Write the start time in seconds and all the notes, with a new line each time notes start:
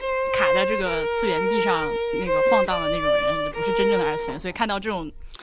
0.00 C5
0.84 A#4
2.25 C5
2.69 D5
3.54 A#4